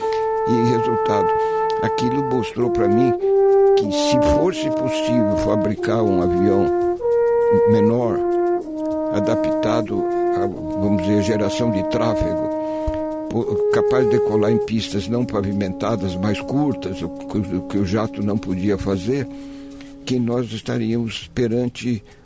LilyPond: \new Staff \with { instrumentName = "horn" } { \time 4/4 \tempo 4 = 94 a'1 | f'4 g'4 d'4 dis'4~ | dis'4 f'2 ais'4~ | ais'8 f'4 dis'2 f'8~ |
f'8 dis'2.~ dis'8~ | dis'4 gis'2 cis'4~ | cis'1~ | cis'1 | }